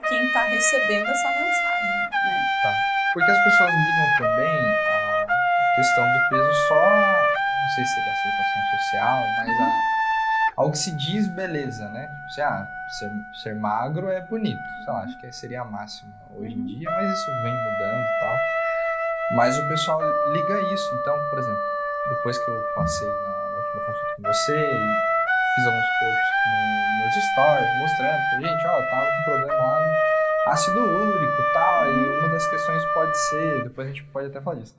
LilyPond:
\new Staff \with { instrumentName = "trumpet" } { \time 4/4 \tempo 4 = 57 dis''4 f''4 g''4 f''8 gis''8 | dis''4 f''4 d''4 g''4~ | g''4 a''4 fis''2~ | fis''1 |
e''2. d''4~ | d''2. e''4 | fis''4 g''2 e''4 | dis''4 d''2. | }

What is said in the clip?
quem está recebendo essa mensagem, né? Tá. Porque as pessoas ligam também a, questão do peso só. a- não sei se seria aceitação social, mas Uhum. a, ao que se diz beleza, né? Tipo assim, ah, ser, ser magro é bonito. Sei lá, acho que seria a máxima hoje em Uhum. dia, mas isso vem mudando e tal. Mas o pessoal liga isso. Então, por exemplo, depois que eu passei na, na última consulta com você e fiz alguns posts no, nos meus stories mostrando, falei, gente, ó, eu tava com problema lá no ácido úrico e tal, e Uhum. uma das questões pode ser, depois a gente pode até falar disso,